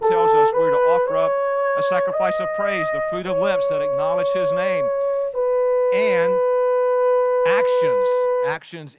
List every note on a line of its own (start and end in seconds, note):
0.00 0.53 A4
0.53 1.06 B4
1.06 2.12 C#5
2.12 3.19 D#5
3.24 5.33 C#5
5.33 8.55 B4